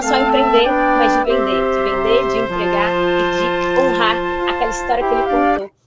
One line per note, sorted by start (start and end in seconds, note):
0.00 0.64 A3
0.00 0.62 C4
0.00 0.32 F5
0.00 0.65 A5
0.34 0.63 E5
0.63 1.27 B3
0.63 1.25 D4
0.63 1.25 D5
0.63 1.24 G5
1.24 1.88 C4
1.24 2.48 G4
1.24 5.28 C5
1.24 2.48 E5
1.88 2.48 C3
2.48 4.34 F3
2.48 4.96 F4
2.48 4.98 A5
4.36 4.98 F4
4.98 5.30 E4
4.98 5.59 G4
4.98 5.25 G5
5.25 5.59 D4
5.25 5.59 D5
5.25 5.56 F5